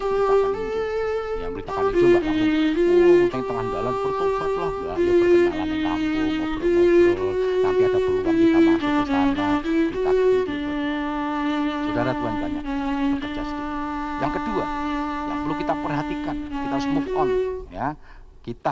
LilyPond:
\new Staff \with { instrumentName = "viola" } { \time 4/4 \tempo 4 = 109 g'4 a'2 g'8 f'8 | dis'4 f'4 g'2~ | g'4 f'4 dis'2 | f'4 fis'2 e'4 |
d'8 cis'8 d'8 e'8 fis'4 d'4~ | d'2. cis'4 | d'1~ | d'2 cis'4 fis'4 | }